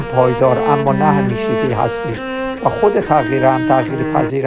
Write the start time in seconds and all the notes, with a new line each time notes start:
0.00 A#3
0.43 A3
0.88 G3
1.30 A3
1.71 A#3
2.16 C4
2.57 A#3
3.05 D#4
3.88 D#3